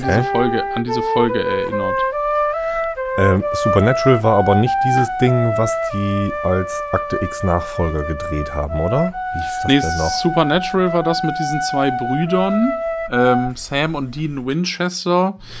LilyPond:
\new Staff \with { instrumentName = "flute" } { \time 4/4 \tempo 4 = 142 g'2 a'4 b'4 | c''4 d''4 e''4 c''4 | d''4 e''4 fis''4 g''4 | fis''8 e''4. d''2~ |
d''1~ | d''8 e''4 fis''2~ fis''8~ | fis''4. e''8 fis''2~ | fis''4 e''2 fis''4 | }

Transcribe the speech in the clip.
an diese Folge, an diese Folge erinnert. Ähm, Supernatural war aber nicht dieses Ding, was die als Akte X Nachfolger gedreht haben, oder? Wie hieß das nee, denn noch? Supernatural war das mit diesen zwei Brüdern, ähm, Sam und Dean Winchester,